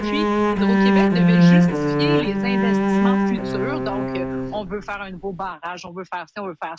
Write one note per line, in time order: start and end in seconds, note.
0.00 0.57 G#3
0.57 1.11 G3
1.11 1.67 F3
1.71 2.23 D3
2.23 3.37 G3
3.38 4.51 C3